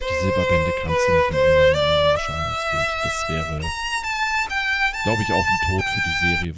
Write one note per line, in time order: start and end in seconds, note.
0.00 0.87 C5
0.87 1.31 B4
1.32 1.74 C5
1.74 2.16 D5
2.16 3.59 E5
3.61 4.03 A#5
4.03 4.47 A5
4.49 4.93 G5
4.93 5.78 A5
5.78 6.44 G5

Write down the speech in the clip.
die Silberbände kannst du nicht mehr ändern in ihrem Erscheinungsbild. Das wäre, glaube ich, auch ein Tod für die Serie,